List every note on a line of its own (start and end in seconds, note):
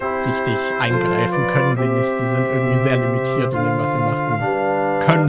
0.00 0.86 C4
0.00 0.89 E4
0.00 0.86 G4
0.00 1.31 C5
0.88 1.75 F3
0.88 1.77 F4
0.88 1.30 A4
1.30 1.74 B4
1.30 1.75 D5
1.75 2.64 C4
1.75 3.52 G4
1.75 4.42 C5
1.75 3.52 E5
2.65 3.52 C3
3.52 4.40 D3
3.52 4.39 F4
3.52 5.28 F5
4.39 5.28 G3
4.39 5.28 D4
4.39 5.28 B4